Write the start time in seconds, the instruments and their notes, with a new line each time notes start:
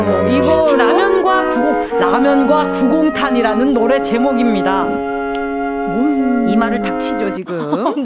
0.00 bassoon G#3, clarinet G#4, horn B4, flute D#5
0.33 clarinet F#4
0.62 bassoon A#3, clarinet F4, horn A#4, flute C#5
0.96 horn G#4
1.23 bassoon B3, clarinet D#4, horn F#4, flute D#5
1.55 horn G#4, flute F5
1.87 bassoon A#3, clarinet C#4, horn A#4, flute F#5
2.21 bassoon G#3
2.47 bassoon F#3, flute D#5
3.09 bassoon G#3, clarinet C4, horn G#4
3.72 bassoon C#3, clarinet C#4, flute F5
6.16 bassoon C#4
6.78 bassoon C4, clarinet D#4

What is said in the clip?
아니에요, 아니에요. 이거 진짜? 라면과 구공 라면과 구공탄이라는 노래 제목입니다. 뭔? 이 말을 탁 치죠 지금.